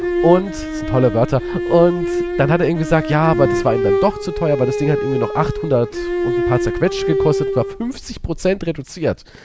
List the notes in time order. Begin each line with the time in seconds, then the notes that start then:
0.00 F4
0.43 D#4
1.38 F4
2.74 D#4
3.22 F4
3.65 G4
4.10 G#4
5.92 F4
6.84 G4